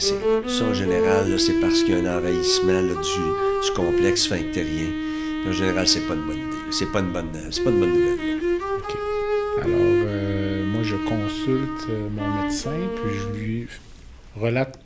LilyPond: \new Staff \with { instrumentName = "viola" } { \time 4/4 \tempo 4 = 143 g8 a8 b4 a4 e'4~ | e'4 fis'2 g'4~ | g'4 f'4 dis'2~ | dis'1~ |
dis'2 f'4. dis'8 | f'8 g'8 gis'2 f'4 | dis'1~ | dis'4 d'4 ais2 | }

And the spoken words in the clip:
signe. Ça, en général, c'est parce qu'il y a un envahissement du, du, complexe sphinctérien. Puis, en général, c'est pas une bonne idée. C'est pas une bonne, pas une bonne nouvelle. OK. Alors, euh, moi, je consulte euh, mon médecin, puis je lui relate